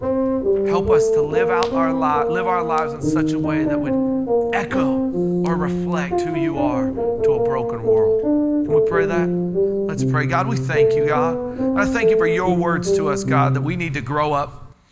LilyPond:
\new Staff \with { instrumentName = "tuba" } { \time 4/4 \tempo 4 = 140 c'4 g4 a4 ais4 | c'4 ais2 dis4 | dis'8 d'8 c'4 ais4 c'4 | f2~ f16 f'8 e'8 d'8 c'16~ |
c'16 ais8 a8 ais4 a4 d'8.~ | d'16 a8 g8 f4 g4 c8.~ | c4 a4 b4 c'4 | a4 f4 g4 c4 | }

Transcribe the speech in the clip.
Help us to live out our li- live our lives in such a way that would echo or reflect who you are to a broken world. Can we pray that? Let's pray. God, we thank you, God. I thank you for your words to us, God, that we need to grow up.